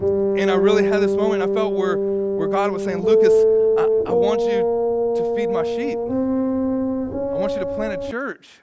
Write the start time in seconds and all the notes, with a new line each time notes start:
0.00 G3
3.02 A3
4.07 A#3
6.08 C4
7.11 C#4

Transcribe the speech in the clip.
and I really had this moment. I felt where, where God was saying, Lucas, I, I want you to feed my sheep. I want you to plant a church.